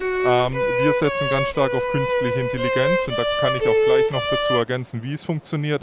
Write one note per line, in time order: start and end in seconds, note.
0.00 0.48 F#4
0.52 1.02 B4
1.02 1.53 C#5
1.54 2.56 B4
2.56 3.07 C5
3.09 3.59 D5
3.59 4.10 A4
4.12 4.62 D5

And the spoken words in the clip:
Ähm, wir setzen ganz stark auf künstliche Intelligenz und da kann ich auch gleich noch dazu ergänzen, wie es funktioniert.